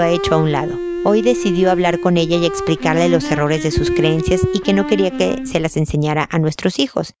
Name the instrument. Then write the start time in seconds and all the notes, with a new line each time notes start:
viola
0.00 G4
0.47 F4
2.31 G4
2.80 C4
3.21 D4
3.48 D#4
3.70 F4
4.15 F#4
4.63 D4
5.08 C4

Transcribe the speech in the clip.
ha hecho a un lado. Hoy decidió hablar con ella y explicarle los errores de sus creencias y que no quería que se las enseñara a nuestros hijos.